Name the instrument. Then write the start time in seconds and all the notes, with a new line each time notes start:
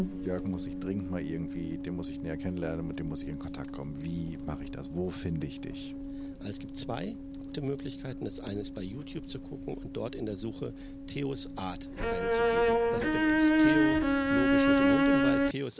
cello
0.00 C#4
12.01 A#3
13.03 D#4
14.02 C#4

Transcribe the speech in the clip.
Jörg muss ich dringend mal irgendwie, den muss ich näher kennenlernen, mit dem muss ich in Kontakt kommen. Wie mache ich das? Wo finde ich dich? Also es gibt zwei gute Möglichkeiten. Das eine ist bei YouTube zu gucken und dort in der Suche Theos Art einzugeben. Das bin ich. Theo, logisch mit dem Hund im Wald. Theos